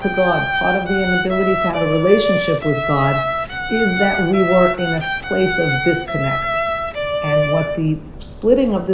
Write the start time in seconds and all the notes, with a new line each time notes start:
0.00 G5
0.85 F#5
1.29 E5
1.73 D5
2.61 E5
3.49 F#5
4.33 E5
4.77 F#5
5.00 G5
5.22 F#5
6.06 E5
6.94 D5